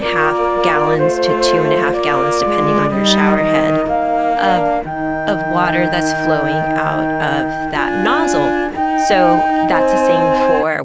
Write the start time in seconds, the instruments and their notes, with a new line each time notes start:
0.00 cello A#3, horn F4, saxophone A#4, flute D5
0.97 cello A3, flute C5, saxophone C5
1.92 cello A#3, saxophone A#4, flute D5
2.45 cello G#3
2.90 cello G3, horn D#4, flute D#5
3.40 cello D#3
3.86 cello A#3, flute F5
4.35 horn D4
4.82 cello D#3, horn D#4, flute G5
7.73 cello D4, horn F4, flute G#5
8.72 horn D#4, cello D#4, flute G5
9.68 cello C4, saxophone C5, flute G#5